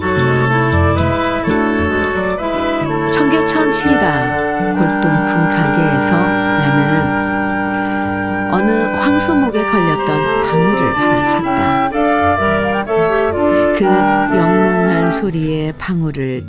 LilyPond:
<<
  \new Staff \with { instrumentName = "flute" } { \time 4/4 \tempo 4 = 126 cis''4. d''8 e''4 cis''4~ | cis''8 d''8 e''4 cis''2 | fis''2 g''2~ | g''1~ |
g''1 | ais''2. a''4 | g''4 f''4 e''8 f''16 g''16 e''4 | d''4 g''4 e''2 | }
  \new Staff \with { instrumentName = "oboe" } { \time 4/4 a'2 b'4 a'4~ | a'4 b'4 a'2~ | a'2 ais'2~ | ais'1~ |
ais'2 b'2 | d''4 c''4 d''2 | e''4 d''2 cis''4 | a'4 ais'4 a'4. g'8 | }
  \new Staff \with { instrumentName = "clarinet" } { \time 4/4 fis'4 e'2. | fis'4 e'2. | d'1~ | d'1~ |
d'1 | g'2. f'8 e'8~ | e'4 a'4 ais'4 a'8 g'8 | f'4 d'2 cis'4 | }
  \new Staff \with { instrumentName = "bassoon" } { \time 4/4 fis8 gis8 a4 gis4 a4 | gis8 fis8 gis4 a2 | d'4 d4 g2~ | g1~ |
g1~ | g4. a8 ais8 c'8 d'4 | cis'4 d'4 g4 a4 | d'4 g4 a2 | }
>>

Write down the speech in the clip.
청계천 칠가 골동품 가게에서 나는 어느 황소목에 걸렸던 방울을 하나 샀다. 그 영롱한 소리에 방울을